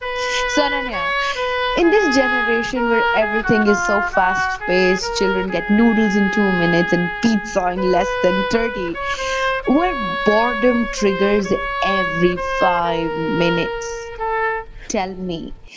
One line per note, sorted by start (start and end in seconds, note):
0.01 0.92 B4
0.92 1.35 C#5
1.35 1.81 B4
1.81 2.73 G#4
2.75 3.20 A#4
3.20 3.43 G#4
3.43 3.65 F#4
3.65 4.11 F4
4.12 4.58 F#4
4.59 5.01 G#4
5.01 5.47 A#4
5.48 7.76 G#4
7.76 8.91 B4
8.94 9.16 C#5
9.17 9.62 C5
9.63 10.96 C#5
10.96 11.42 C5
11.44 12.35 C#5
12.35 12.81 C5
12.84 14.18 A#4
14.18 14.64 A4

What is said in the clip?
So, Ananya, in this generation where everything is so fast paced, children get noodles in two minutes and pizza in less than 30, where boredom triggers every five minutes. Tell me,